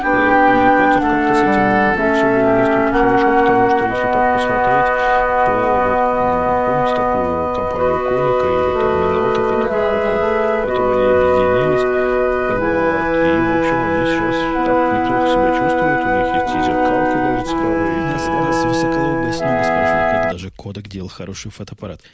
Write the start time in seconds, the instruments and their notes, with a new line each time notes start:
0.00 bassoon B3, clarinet D4, oboe G4, flute G5
0.99 bassoon A3, oboe A4, flute F#5
1.45 bassoon G3
1.94 bassoon A3, clarinet C#4, flute E5
2.44 oboe G4
2.91 bassoon A#3, oboe F#4, flute F#5
3.87 clarinet B3, bassoon B3, flute D#5
7.76 clarinet F#4, oboe B4
8.73 bassoon A3
9.69 bassoon G#3, clarinet G#4, flute E5
10.20 bassoon A3
10.64 bassoon B3, clarinet F#4, flute D#5
11.61 bassoon B2
12.57 bassoon E3, clarinet E4, flute G#5
14.52 bassoon B3, flute F#5
16.43 bassoon B2, clarinet D#4
17.44 bassoon E3, clarinet E4, flute G#5
19.37 clarinet B3, oboe G#4, flute E5